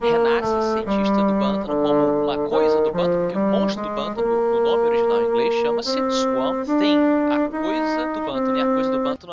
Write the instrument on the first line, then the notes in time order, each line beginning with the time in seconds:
bassoon
0.00 A#3
0.40 A3
0.86 G3
1.66 D3
2.50 D#3
2.92 F3
3.33 G3
3.75 G#3
4.15 A#3
5.84 C4
6.66 D4
7.52 D#4
8.33 C4